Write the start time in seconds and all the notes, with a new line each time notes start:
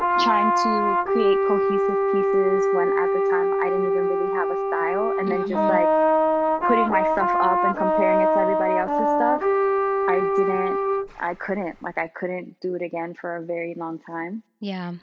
0.00 F4
1.06 G4
5.54 D#4
6.61 F4
6.91 D#4
7.19 F4
7.76 D#4
8.86 D4
9.40 G4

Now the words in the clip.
trying to create cohesive pieces when at the time I didn't even really have a style, and then just Mhm. like putting my stuff up and comparing it to everybody else's stuff. I didn't, I couldn't, like, I couldn't do it again for a very long time Yeah.